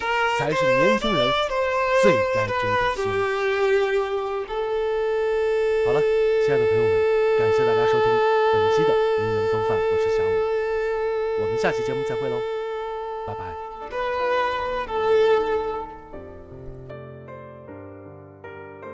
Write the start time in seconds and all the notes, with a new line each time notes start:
0.00 A#4
0.50 C5
1.00 D5
1.49 C5
2.47 B4
2.96 G4
4.48 A4
13.91 B4
14.86 A4